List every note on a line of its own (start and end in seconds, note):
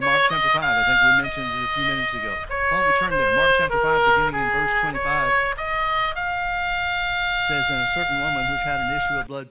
0.00 0.29 C#5
0.29 0.60 D#5
0.61 1.23 F5
1.23 2.46 D#5
2.49 3.09 C#5
3.09 3.69 C5
3.69 4.31 A#4
4.32 4.93 G#4
4.93 5.55 C#5
5.57 6.15 D#5
6.15 9.24 F5